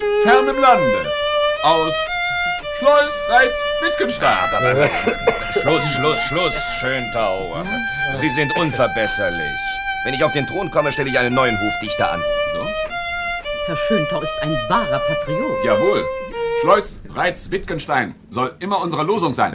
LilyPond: \new Staff \with { instrumentName = "violin" } { \time 4/4 \tempo 4 = 114 gis'4 c''4 d''4 dis''4 | f''4 d''2. | e''4 f''2.~ | f''2~ f''8 g''4 a''8~ |
a''8 g''2.~ g''8~ | g''8 a''8 g''8 f''4 d''4. | dis''8 f''4 d''4. dis''4 | d''4 c''2 ais'4 | }